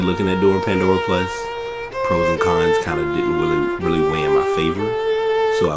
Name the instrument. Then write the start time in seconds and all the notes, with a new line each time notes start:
violin
0.00 A#4
1.92 C5
2.37 A4
2.89 F4
3.80 G4
4.78 A4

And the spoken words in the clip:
looking at doing Pandora Plus. Pros and cons kind of didn't really really weigh in my favor, so I